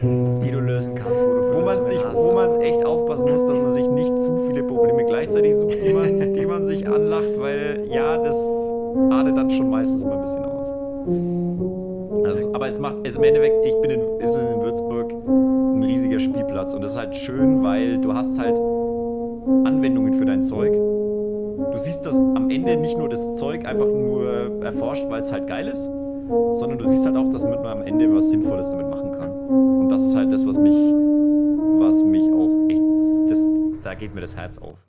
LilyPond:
\new Staff \with { instrumentName = "tuba" } { \time 4/4 \tempo 4 = 57 b,4 b4 ais4 b4~ | b8 ais8 gis8 g4 gis4 ais8~ | ais8 c'4 cis'4 f8 fis8 gis8~ | gis8 a4 ais4 c'4 cis'8~ |
cis'8 c'4 ais4 c'4 gis8~ | gis8 cis'8 c'8 ais4 gis4 cis'8~ | cis'4 ais8 c'8 cis'8 dis'8 cis'4 | c'4 d'4 dis'2 | }